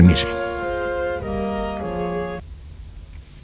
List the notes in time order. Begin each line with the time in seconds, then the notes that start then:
0.00 A#3 F4 C#5 F5
0.60 G#3 C5
1.20 G3 A#3 A#4 D#5
1.79 F3 G#4 C#5